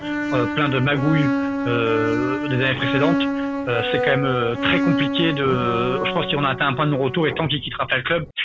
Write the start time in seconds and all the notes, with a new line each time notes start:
0.00 D4
0.95 C#4
1.83 D4
2.76 C#4
3.66 B3
4.52 C#4
5.49 F#3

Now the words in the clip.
plein de magouilles des années précédentes. Euh, c'est quand même euh, très compliqué de. Je pense qu'on a atteint un point de non-retour et tant qu'il quittera pas le club,